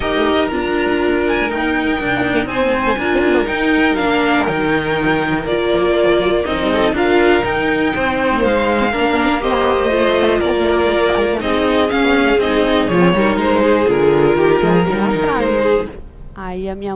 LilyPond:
<<
  \new Staff \with { instrumentName = "violin" } { \time 4/4 \tempo 4 = 121 dis''4 ais''4. gis''8 g''4~ | g''4 gis''2 g''4 | f''4 g''2 d''4~ | d''4 dis''4 f''4 g''4~ |
g''4 f''2 dis''4~ | dis''4 d''2 dis''4 | f''4 dis''4 cis''4 c''4 | ais'2. c''4 | }
  \new Staff \with { instrumentName = "violin" } { \time 4/4 ais'1~ | ais'4 c''4 ais'2~ | ais'1~ | ais'4. a'8 ais'2 |
c''2 ais'4 c''4~ | c''4 ais'2 gis'4~ | gis'2~ gis'8 ais'4 gis'8~ | gis'4 g'8 gis'8 ais'4. gis'8 | }
  \new Staff \with { instrumentName = "viola" } { \time 4/4 g'4 f'2 dis'4~ | dis'2 f'4 dis'4 | d'4 dis'2 f'4~ | f'4 dis'4 f'4 dis'4~ |
dis'2 d'4 g'4 | f'2. dis'4 | cis'4 dis'4 f'8 dis'4. | f'2 dis'2 | }
  \new Staff \with { instrumentName = "cello" } { \time 4/4 dis'4 d'2 dis'4 | d'4 c'4 d'4 dis'4 | ais4 dis2 ais4~ | ais4 c'4 d'4 dis'4 |
c'4 gis4 ais2 | a4 ais2 c'4 | cis'4 c'4 f8 g8 gis4 | d4 dis8 f8 g8 dis8 gis4 | }
>>